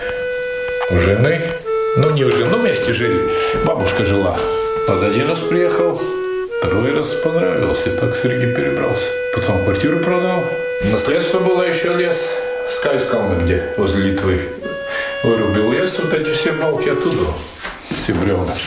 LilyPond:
\new Staff \with { instrumentName = "clarinet" } { \time 4/4 \tempo 4 = 111 b'2. a'4 | gis'8 b'4 a'4. b'4 | a'2 gis'4 fis'4 | ais'4 b'2.~ |
b'1~ | b'1~ | b'2. cis''4~ | cis''4. b'8 ais'4 fis'4 | }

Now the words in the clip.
у жены. Ну, не у жены, ну, вместе жили. Бабушка жила. Вот один раз приехал, второй раз понравился. И так с Риги перебрался. Потом квартиру продал. Наследство было еще лес. Скай сказал, где, возле Литвы вырубил лес, вот эти все балки оттуда все бревна.